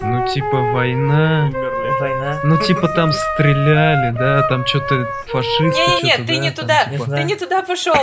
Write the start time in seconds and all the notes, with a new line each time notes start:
0.00 F#4
0.39 G#4
0.75 A#4
1.52 C5
2.24 C#5
2.80 D#5
3.73 F5
4.15 D#5
4.49 C#5
5.28 A#4
5.62 C5